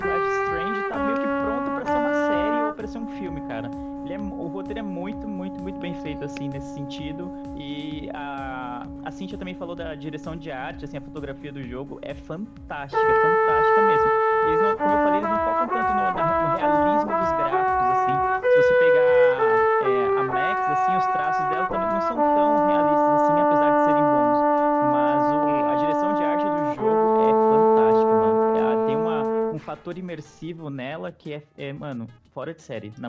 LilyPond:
\new Staff \with { instrumentName = "trombone" } { \time 4/4 \tempo 4 = 65 g'4 cis'4 d'4 cis'4~ | cis'1~ | cis'1~ | cis'2 a'2 |
d'8 e'8 fis'8 e'8 d'8 e'8 fis'4 | b'4 a'8 g'8 fis'4. e'8 | d'1~ | d'4 a2. | }